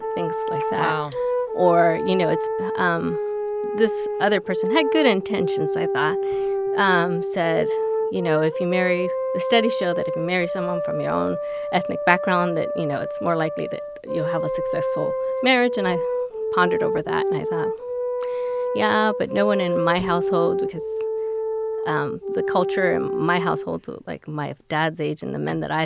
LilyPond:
\new Staff \with { instrumentName = "horn" } { \time 4/4 \tempo 4 = 81 a'4. b'8 a'2 | gis'2 a'4 g'4~ | g'2 a'4 ais'8 c''8~ | c''2 d''2~ |
d''2. c''4~ | c''4 b'4 a'4 g'8 a'8 | b'2 c''4 g'4 | a'2 g'2 | }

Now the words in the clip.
Things like that wow, or you know it's um, this other person had good intentions i thought um, said you know if you marry the studies show that if you marry someone from your own ethnic background that you know it's more likely that you'll have a successful marriage and i pondered over that and i thought yeah but no one in my household because um, the culture in my household, like my dad's age and the men that I